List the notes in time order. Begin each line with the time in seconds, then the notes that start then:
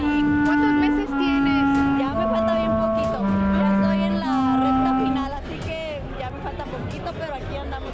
0.00 D4
1.06 C#4
2.11 A3
3.16 G3
4.22 C4